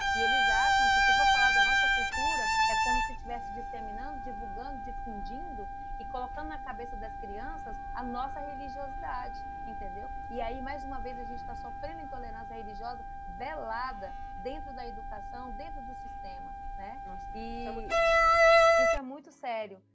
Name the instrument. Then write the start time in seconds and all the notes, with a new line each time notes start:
violin
0.00 G5
2.11 A5
3.16 G5
17.90 E5